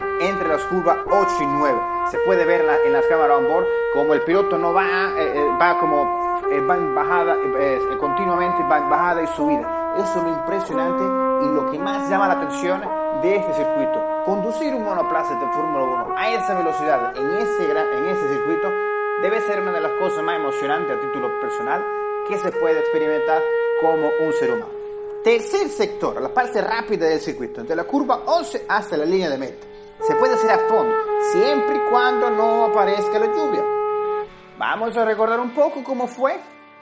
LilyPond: \new Staff \with { instrumentName = "trombone" } { \time 4/4 \tempo 4 = 56 g'4 f'4 ais'2 | g'4 f'4 g'4. f'8~ | f'8 e'16 d'16 e'4 c'4 cis'4 | dis'2 f'4 fis'4 |
gis'1~ | gis'4 ais'2 gis'4~ | gis'1 | a'4 gis'2. | }